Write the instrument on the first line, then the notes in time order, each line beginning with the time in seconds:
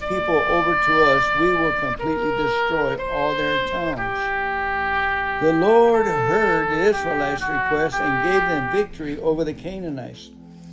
oboe
0.00 D5
1.99 A#4
2.98 C5
3.97 G4
5.92 A4
6.91 G4
7.39 F#4
7.91 G4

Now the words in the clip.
people over to us, we will completely destroy all their towns. The Lord heard the Israelites' request and gave them victory over the Canaanites.